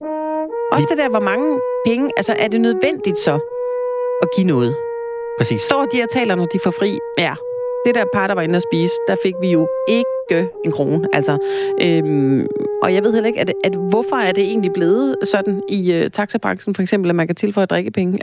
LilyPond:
\new Staff \with { instrumentName = "horn" } { \time 4/4 \tempo 4 = 121 dis'4 ais'4 b'2 | ais'8 gis'8 fis'4 gis'8 ais'8 b'4~ | b'4 ais'2.~ | ais'2~ ais'8. b'4~ b'16~ |
b'8. ais'2 c''4~ c''16~ | c''8. ais'8 gis'8 g'2~ g'16~ | g'4 gis'2 g'4~ | g'1 | }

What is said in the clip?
Også det der, hvor mange penge, altså er det nødvendigt så at give noget? Præcis. Står de og taler, når de får fri? Ja. Det der par, der var inde at spise, der fik vi jo ikke en krone. Altså, øhm, og jeg ved heller ikke, at, at, hvorfor er det egentlig blevet sådan i øh, taxabranchen, for eksempel, at man kan tilføje drikkepenge?